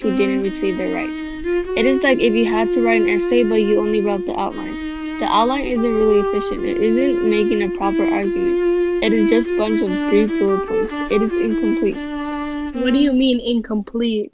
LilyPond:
\new Staff \with { instrumentName = "viola" } { \time 4/4 \tempo 4 = 146 c'4 dis'2~ dis'8 f'8 | fis'4 f'2.~ | f'2. dis'4~ | dis'2 g'2 |
f'2. e'4 | f'2 e'4 f'8 e'8 | d'4 e'8 g'8 a'8 d'8 g'8 f'8 | e'4 d'2 c'4 | }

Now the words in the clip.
who didn't receive their rights. It is like if you had to write an essay but you only wrote the outline. The outline isn't really efficient. It isn't making a proper argument. It is just a bunch of brief bullet points. It is incomplete. What do you mean incomplete?